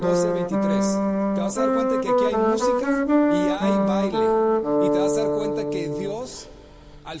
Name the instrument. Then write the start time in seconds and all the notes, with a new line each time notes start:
bassoon
0.00 F3
0.50 G3
1.55 C4
2.04 B3
2.31 A3
2.58 B3
2.81 C#4
3.06 D4
3.59 G3
4.11 A3
4.62 D3